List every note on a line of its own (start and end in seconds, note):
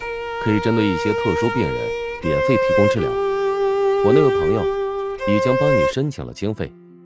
0.00 2.21 A#4
2.23 2.96 C5
2.96 5.18 G4
5.19 5.93 C5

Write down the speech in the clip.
可以针对一些特殊病人免费提供治疗。我那位朋友已经帮你申请了经费，